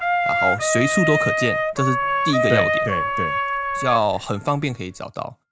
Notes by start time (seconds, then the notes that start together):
0.00 F5
0.58 D#5
1.76 C#5
2.32 D#5
2.88 C#5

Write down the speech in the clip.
然后随处都可见，这是第一个要点。对对，要很方便可以找到。